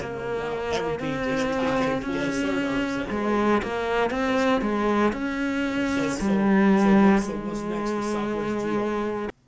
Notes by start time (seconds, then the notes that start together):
0.00 A#3
0.99 C4
2.02 C#4
3.10 G#3
3.62 A#3
4.10 C4
4.61 G#3
5.12 C#4
6.20 G3
7.22 G#3